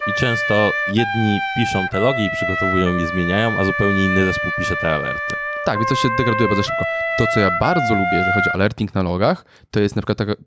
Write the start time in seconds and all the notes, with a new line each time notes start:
0.00 D5
0.96 G5
1.92 E5
2.85 D5
5.73 C5
6.66 E5
7.63 F5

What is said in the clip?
I często jedni piszą te logi i przygotowują i zmieniają, a zupełnie inny zespół pisze te alerty. Tak, więc to się degraduje bardzo szybko. To, co ja bardzo lubię, jeżeli chodzi o alerting na logach, to jest na przykład